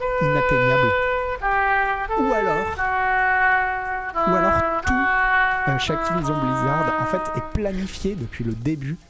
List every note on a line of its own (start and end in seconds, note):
0.00 1.38 B4
1.40 2.08 G4
2.08 2.76 A4
2.76 4.13 F#4
4.13 4.82 E4
4.82 5.86 F#4
5.86 6.20 E4
6.22 7.60 D#4